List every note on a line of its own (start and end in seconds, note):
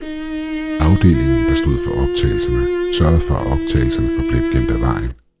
0.01 1.13 D#4
1.13 1.66 E4
1.66 3.36 F4
3.38 5.08 E4